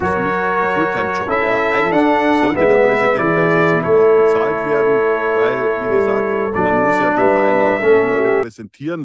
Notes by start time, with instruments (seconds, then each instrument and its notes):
0.00 tuba F#3, trombone F#4, horn A#4, trumpet C#5
1.27 tuba C#4, trombone E4, horn A4, trumpet E5
1.90 tuba D4, trombone D4, trumpet F#5
2.54 tuba G#3, trombone B3, horn B4, trumpet E5
3.16 tuba E3, trombone E4, horn G#4, trumpet D5
3.82 tuba A3, horn A4, trumpet C#5
5.88 tuba G3
6.54 tuba F#3, trombone D4, trumpet D5
7.16 tuba G3, horn B4, trumpet E5
7.79 tuba A3, trombone C#4, horn A4
8.14 horn G4